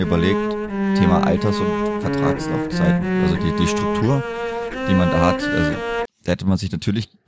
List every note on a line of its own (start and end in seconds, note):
0.03 0.68 G#3
0.68 1.35 G3
1.35 2.02 G#3
2.02 2.36 C#3
2.37 2.71 D#3
2.72 3.01 F3
3.01 3.35 F#3
3.37 4.04 G#3
4.04 4.72 A#3
4.73 5.39 C4
5.39 5.73 D4
5.73 6.06 A#3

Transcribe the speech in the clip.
überlegt, Thema Alters- und Vertragslaufzeiten, also die, die Struktur, die man da hat, also da hätte man sich natürlich,